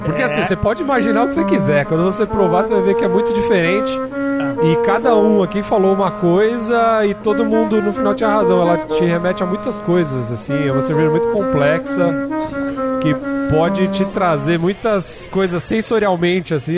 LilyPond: \new Staff \with { instrumentName = "bassoon" } { \time 4/4 \tempo 4 = 132 gis2 cis'4 g4 | gis4 a4 ais2 | c'4 cis'4 ais4 dis4 | gis1 |
cis'8 dis'8 f'8 c'8 cis'8 ais8 dis'8 dis8 | gis2. cis'8 c'8 | ais4 c'4 cis'4 dis'8 cis'8 | c'4 cis'4 g4 gis4 | }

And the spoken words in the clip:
Porque É. assim, você pode imaginar o que você quiser. Quando você provar, você vai ver que é muito diferente. Ah. E cada um aqui falou uma coisa e todo mundo no final tinha razão. Ela te remete a muitas coisas, assim. É uma cerveja muito complexa Hum. que pode te trazer muitas coisas sensorialmente, assim.